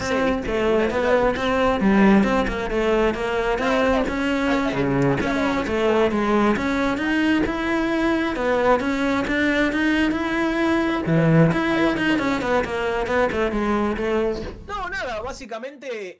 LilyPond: \new Staff \with { instrumentName = "cello" } { \time 4/4 \tempo 4 = 133 c'4 a4 b4 c'4 | g4 c'8 ais8 a4 ais4 | c'4 cis'4. cis4 cis'8~ | cis'8 a4 gis4 cis'4 dis'8~ |
dis'8 e'2 b4 cis'8~ | cis'8 d'4 dis'4 e'4.~ | e'8 e4 e'4 dis'8 cis'8 b8 | ais4 b8 a8 gis4 a4 | }